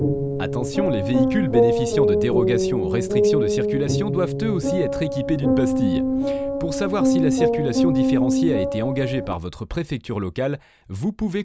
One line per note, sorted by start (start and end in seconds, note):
0.00 0.74 C#3
0.74 1.13 C#4
1.13 1.52 C4
1.53 1.91 A#3
1.91 2.30 G#3
2.31 3.09 F#3
3.09 3.87 G#3
3.87 4.63 C#3
4.63 5.40 C#4
5.43 6.21 C4
6.21 6.98 C#4
6.99 7.37 C4
7.37 7.74 A#3
7.74 8.52 C4
8.52 9.30 C#4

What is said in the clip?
Attention, les véhicules bénéficiant de dérogations aux restrictions de circulation doivent eux aussi être équipés d'une pastille. Pour savoir si la circulation différenciée a été engagée par votre préfecture locale, vous pouvez